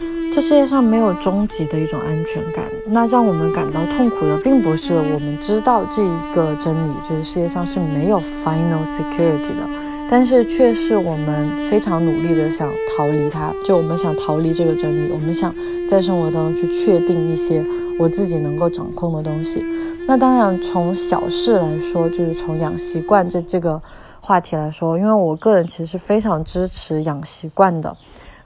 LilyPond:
\new Staff \with { instrumentName = "viola" } { \time 4/4 \tempo 4 = 81 e'4 d'4 a'2 | g'4 d'8 g'8 e'8 cis'8 d'4~ | d'2 cis'4 d'4~ | d'2 e'4 d'4 |
e'4 a'4 g'4. f'8~ | f'8 e'8 f'2.~ | f'2 e'4 f'4~ | f'1 | }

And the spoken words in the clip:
这世界上没有终极的一种安全感。那让我们感到痛苦的，并不是我们知道这一个真理，就是世界上是没有 final security 的，但是却是我们非常努力的想逃离它。就我们想逃离这个真理，我们想在生活当中去确定一些我自己能够掌控的东西。那当然，从小事来说，就是从养习惯这这个话题来说，因为我个人其实是非常支持养习惯的。